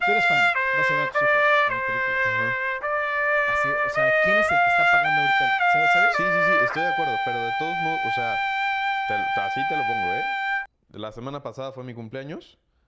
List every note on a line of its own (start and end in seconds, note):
0.01 0.55 F5
0.55 1.11 C5
1.14 1.69 D5
1.69 2.81 C5
2.82 3.94 D5
3.94 4.48 D#5
4.48 5.04 F5
5.04 5.59 G5
5.59 6.13 F5
6.13 6.69 D5
6.75 10.66 G5